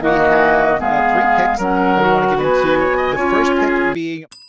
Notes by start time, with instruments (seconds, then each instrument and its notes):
0.00 bassoon D#3, clarinet A#3, oboe F#4, flute D#5
0.77 bassoon G#3, clarinet B3, oboe G#4, flute F5
1.57 bassoon F#3, clarinet C#4, oboe A#4, flute F#5
1.99 clarinet F#4
2.36 bassoon B3, oboe B4
2.42 flute G#5
2.79 oboe C#5
2.96 oboe D#5
3.15 bassoon C#4, clarinet F4, oboe C#5
3.57 oboe G#4